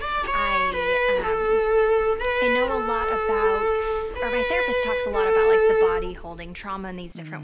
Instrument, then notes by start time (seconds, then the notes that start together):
viola
0.00 D5
0.27 C#5
0.73 B4
1.22 A4
2.20 B4
2.68 A4
4.15 B4
5.13 A4